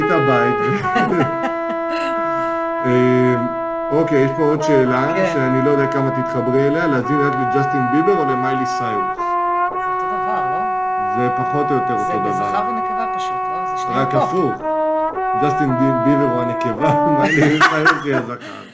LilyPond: \new Staff \with { instrumentName = "trombone" } { \time 4/4 \tempo 4 = 111 gis'4. fis'8 e'2~ | e'1~ | e'8 dis'8 e'2.~ | e'4 fis'2.~ |
fis'4 f'4 fis'2~ | fis'1~ | fis'2. dis'4 | fis'4 e'2 d'4 | }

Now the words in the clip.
את הבית. אה, אוקיי, יש פה עוד שאלה, כן. שאני לא יודע כמה תתחברי אליה, להאזין רק לג'סטין ביבר או למיילי סיירוס? זה אותו דבר, לא? זה פחות או יותר זה אותו בזכר דבר. ונקבה פשוט, לא? זה שניהם רק פה. הפוך. ג'סטין ביבר הוא הנקבה, מיילי סיירוס היא הזכר.